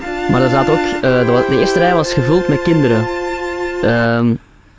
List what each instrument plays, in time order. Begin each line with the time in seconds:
0.00 cello D4, viola F4, violin F5 A5
1.01 cello E4, viola G4, violin C5 G5
2.03 cello F4, viola F4, violin A5